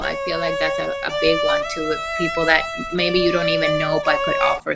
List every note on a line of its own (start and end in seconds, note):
0.01 1.09 C#5
1.09 1.62 D5
1.62 2.97 E5
2.98 4.03 D5
4.03 4.57 C#5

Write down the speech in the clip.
I feel like that's a, a big one too. If people that maybe you don't even know but could offer